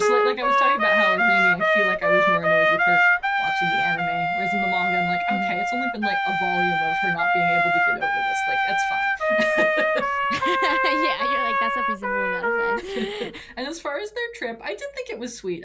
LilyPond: \new Staff \with { instrumentName = "trumpet" } { \time 4/4 \tempo 4 = 150 gis'4 cis''4 dis''4 f''4 | dis''4 d''4 dis''4 f''4 | g''2 f''2~ | f''2. g''4~ |
g''2 f''2 | g''2. dis''4~ | dis''4 cis''4 c''2 | cis''2 b'4 ais'4 | }